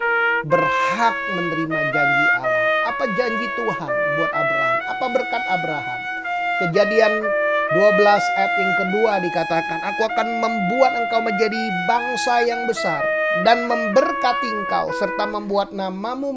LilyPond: \new Staff \with { instrumentName = "trumpet" } { \time 4/4 \tempo 4 = 125 ais'4 c''4 cis''4. dis''8 | f''4 dis''4 cis''2 | d''4 e''4 fis''2~ | fis''4 f''4 dis''4 d''4 |
dis''4 f''4. fis''8 gis''4~ | gis''4 f''2. | fis''4 gis''4 fis''8 e''8 dis''4 | e''8 dis''8 cis''2 b'4 | }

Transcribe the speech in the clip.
berhak menerima janji Allah. Apa janji Tuhan buat Abraham? Apa berkat Abraham? Kejadian 12 ayat yang kedua dikatakan, Aku akan membuat engkau menjadi bangsa yang besar dan memberkati engkau serta membuat namamu